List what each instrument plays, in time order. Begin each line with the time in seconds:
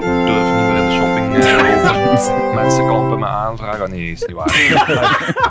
0.00 tuba F3, saxophone C4, flute A4, violin F5
1.30 tuba G3, flute G4, violin E5
1.93 saxophone B3, violin D5
2.24 violin C5
2.58 tuba C3, saxophone E4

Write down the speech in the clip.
Durf niet meer in de shopping eh, lopen. Mensen klampen me aan, vragen... Oh, nee, is niet waar.